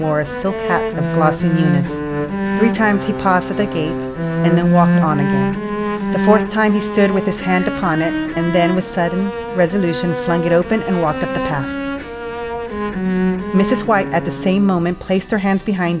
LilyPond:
\new Staff \with { instrumentName = "cello" } { \time 4/4 \tempo 4 = 130 c'8 b8 a4 e4 f4 | d4 g4 c2~ | c4 e4 f4 g4 | gis4 g4 gis2 |
cis'4 dis'4 e'4 ais4~ | ais4 b2 ais4 | c'4 cis'4 ais4. gis8 | fis4 gis4 cis2 | }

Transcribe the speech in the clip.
wore a silk hat of glossy newness. Three times he paused at the gate, and then walked on again. The fourth time he stood with his hand upon it, and then with sudden resolution flung it open and walked up the path. Mrs. White at the same moment placed her hands behind